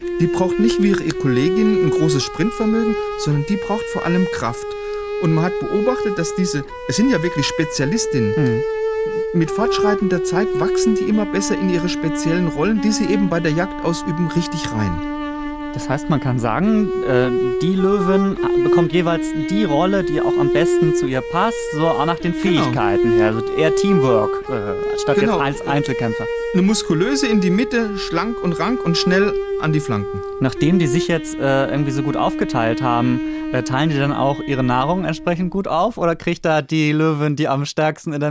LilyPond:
\new Staff \with { instrumentName = "viola" } { \time 4/4 \tempo 4 = 54 f'4 fis'4 gis'4 ais'4 | gis'2 b'4 a'4~ | a'8 g'8 fis'4 d'4. cis'8 | d'2. fis'4 |
g'8 f'8 dis'4 f'4 ais'4 | dis'8 f'8 g'4 gis'4 ais'4 | gis'4 g'2~ g'8 f'8 | dis'1 | }